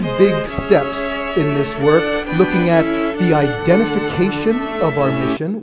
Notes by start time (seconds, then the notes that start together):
0.00 G#3 G#4 C5 D#5
0.47 C#4 C#5 E5
1.36 A3 A4
1.81 D4 D5 F#5
2.25 B3 D4 B4 G5
2.69 C#4 E4 A4 E5
3.13 D4 F#5
3.61 D3
4.50 A3 E5
4.95 A2 C#4
5.17 G4